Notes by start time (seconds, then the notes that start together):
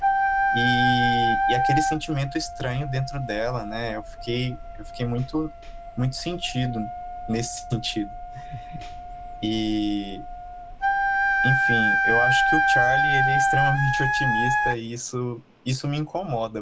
0.00 G5
1.95 F5
10.81 G5
13.74 G#5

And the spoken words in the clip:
E, e aquele sentimento estranho dentro dela, né? Eu fiquei, eu fiquei muito, muito sentido nesse sentido. E, enfim, eu acho que o Charlie ele é extremamente otimista e isso, isso me incomoda